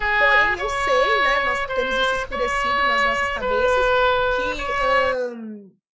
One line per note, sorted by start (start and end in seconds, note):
0.00 0.57 G#4
0.58 1.68 C#5
1.68 2.25 C5
2.31 3.40 C#5
3.40 4.55 B4
4.58 5.15 C#5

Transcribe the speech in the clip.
Porém, eu sei, né, nós temos isso escurecido nas nossas cabeças, que hum,